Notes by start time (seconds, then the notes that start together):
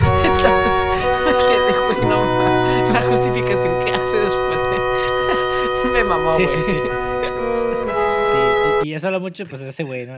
0.00 F#3 F#4 A#4 C#5
0.98 B3 B4 D#5
1.94 B2 D#4 F#4 B4
2.95 F#4 B4 D#5
6.88 B3
7.38 A#3
7.85 G#3 G#4 E5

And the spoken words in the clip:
Entonces, me quedé, güey, no mames. La justificación que hace después de... me mamó, güey. sí, sí. Sí, y y eso habla mucho pues de ese güey, ¿no?